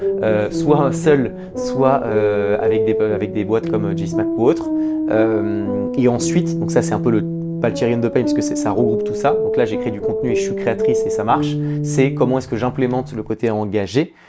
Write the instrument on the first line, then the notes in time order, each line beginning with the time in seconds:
tuba
0.00 G3
0.27 F#3
0.51 E3
1.02 F#3
1.54 B3
2.07 G#3
2.59 A3
3.08 F#3
3.60 E3
4.11 E4
4.61 D#4
5.14 E4
5.65 B3
6.17 E3
7.70 C#4
8.21 D4
8.75 G#3
9.24 A3
9.72 B3
10.01 A3
10.28 G3
10.77 A3
11.30 D3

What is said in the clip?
euh, soit seul, soit euh, avec des avec des boîtes comme euh, JSmack ou autres. Euh, et ensuite, donc ça c'est un peu le pas le cherry on the pie parce que c'est- ça regroupe tout ça. Donc là j'ai créé du contenu et je suis créatrice et ça marche. C'est comment est-ce que j'implémente le côté engagé.